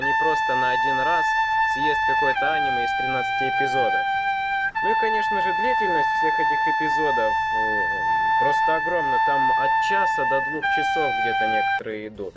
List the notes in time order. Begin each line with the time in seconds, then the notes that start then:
0.00 A5
2.35 G5
4.74 A5
10.61 G5